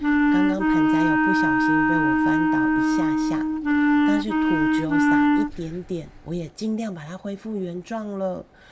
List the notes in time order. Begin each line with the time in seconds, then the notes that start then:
0.00 D4
0.56 D#4
3.62 D4
4.27 D#4
4.87 D4